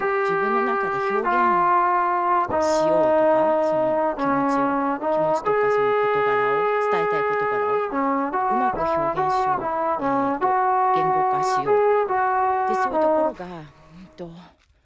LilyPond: \new Staff \with { instrumentName = "trombone" } { \time 4/4 \tempo 4 = 144 g'2. f'4~ | f'2 dis'2~ | dis'2 cis'2 | dis'4 gis'2.~ |
gis'2. cis'4 | fis'4 e'4 fis'4 e'4 | cis'4 fis'2. | gis'4 fis'2 dis'4 | }